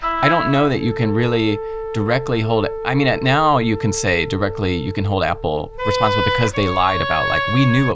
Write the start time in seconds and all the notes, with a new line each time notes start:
0.02 E4
0.72 A4
5.78 B4
6.53 C#5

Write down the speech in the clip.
I don't know that you can really directly hold I mean now you can say directly you can hold Apple responsible because they lied about like we knew what